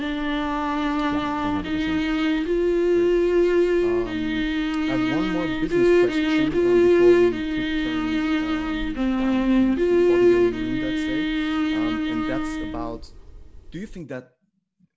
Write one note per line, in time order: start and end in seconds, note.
0.00 1.62 D4
1.64 2.45 D#4
2.45 4.05 F4
4.05 5.67 D#4
5.71 6.08 F4
6.08 6.48 D#4
6.53 7.32 F4
7.32 8.94 D#4
8.95 9.76 C4
9.77 10.51 F4
10.51 12.95 D#4